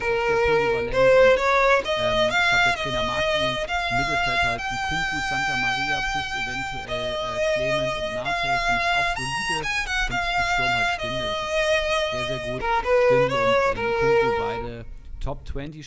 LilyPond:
\new Staff \with { instrumentName = "violin" } { \time 4/4 \tempo 4 = 131 ais'2 c''4 cis''4 | dis''4 f''4 dis''2 | f''2 g''2~ | g''2. dis''4~ |
dis''2 f''2 | ais''4 gis''8 fis''8 f''2 | dis''2.~ dis''8 ais'8 | b'4 cis''4 ais'2 | }